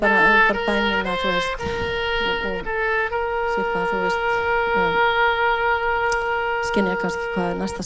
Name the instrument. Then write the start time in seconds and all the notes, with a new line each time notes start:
oboe
0.02 A4
0.53 A#4
1.04 C5
1.58 A#4
2.65 A4
3.10 A#4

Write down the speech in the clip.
bara, bara bæn mín að þú veist og, og sipa þú veist um, skynja kannski hvað er næsta